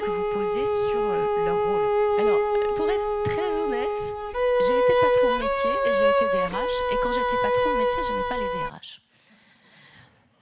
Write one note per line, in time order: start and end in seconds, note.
0.00 4.33 G#4
4.33 5.40 B4
5.40 6.50 C#5
6.52 8.70 B4